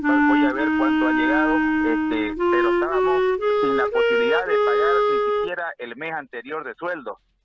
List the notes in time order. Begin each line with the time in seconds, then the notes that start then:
0.00 D4
0.54 D#4
2.36 F4
2.88 F#4
3.38 G#4
3.91 A#4
4.46 G#4